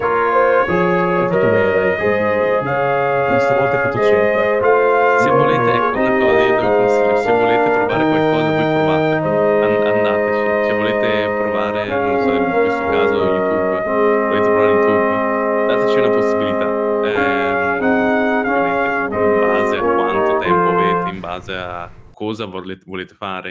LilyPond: <<
  \new Staff \with { instrumentName = "trumpet" } { \time 4/4 \tempo 4 = 91 cis''2 dis''2 | f''2 dis''4 f''4 | cis''4 dis''4 f''2 | g''2 dis''2~ |
dis''2 f''2 | dis''1~ | dis''2 f''4 fis''4 | f''4 dis''4 cis''4 c''4 | }
  \new Staff \with { instrumentName = "horn" } { \time 4/4 ais'8 c''8 cis''2 c''4 | cis''2 c''2~ | c''8 ais'16 gis'16 g'4 c''4 ais'4~ | ais'2 c''2~ |
c''2 gis'4 ais'4~ | ais'4 gis'2.~ | gis'1~ | gis'4. fis'8 f'8 g'8 a'4 | }
  \new Staff \with { instrumentName = "trombone" } { \time 4/4 f'4 gis'4 ais'4 gis'4~ | gis'2. f'4~ | f'4 dis'2 d'4 | dis'1~ |
dis'2 cis'2~ | cis'4 c'2.~ | c'2 cis'4 dis'4 | cis'4 c'4 cis'8 dis'8 f'4 | }
  \new Staff \with { instrumentName = "tuba" } { \time 4/4 ais4 f4 fis4 gis4 | cis4 cis'4 gis4 a4 | ais4 c'8 ais8 gis4 ais4 | dis2 gis2~ |
gis2 cis'8 c'8 ais8 gis8 | fis4 gis2.~ | gis2 cis'4 c'4 | cis'4 gis4 ais4 f4 | }
>>